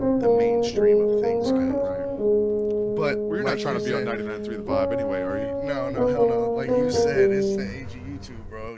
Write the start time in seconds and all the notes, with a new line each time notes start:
0.00 C4
0.21 A#3
0.75 G#3
1.22 A#3
1.45 C4
1.69 C#4
2.18 G#3
4.68 C#4
5.97 B3
6.16 A#3
6.68 B3
6.93 A#3
7.14 G3